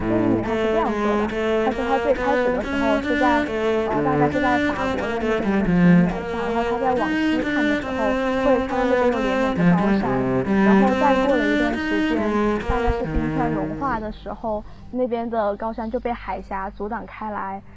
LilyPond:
\new Staff \with { instrumentName = "cello" } { \time 4/4 \tempo 4 = 138 a,4 a4 gis4 a4 | ais4 b4 cis'4 d'4 | a4 d4 d'4 c'8 ais8 | a8 g8 f4 ais2 |
dis'4 d'4 c'2 | b4 c'4 f8 g8 c4 | g4 c'4 d'4 dis'4 | gis4 ais4 dis2 | }